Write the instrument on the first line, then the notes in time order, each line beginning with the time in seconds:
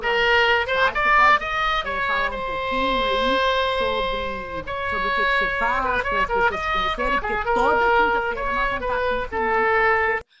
oboe
0.02 A#4
0.66 C5
0.94 D5
1.40 D#5
1.84 C#5
2.30 C5
4.66 C#5
5.84 B4
6.03 C#5
6.29 A#4
6.51 D#5
6.97 C#5
7.22 G#4
7.45 A#4
8.35 C#5
8.80 B4
9.31 A4